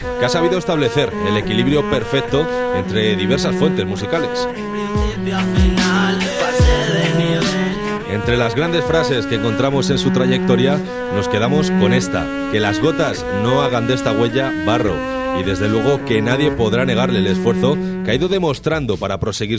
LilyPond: \new Staff \with { instrumentName = "cello" } { \time 4/4 \tempo 4 = 105 b4 ais4 gis8 fis8 gis8 ais8 | b4 fis2 b4 | gis4 fis2 b4 | e4 fis8 gis8 ais4 b4 |
cis'4 fis2 b4 | fis4 cis'4 dis'8 cis'8 b4 | cis'4 dis'4 c'4 cis'4 | cis4 fis2. | }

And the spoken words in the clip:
que ha sabido establecer el equilibrio perfecto entre diversas fuentes musicales. Entre las grandes frases que encontramos en su trayectoria, nos quedamos con esta, que las gotas no hagan de esta huella barro, y desde luego que nadie podrá negarle el esfuerzo que ha ido demostrando para proseguir